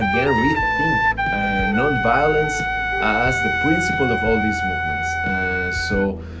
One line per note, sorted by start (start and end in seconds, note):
0.00 0.26 G5
0.26 0.55 A#5
0.55 1.13 A5
1.17 1.73 G5
1.73 6.10 F#5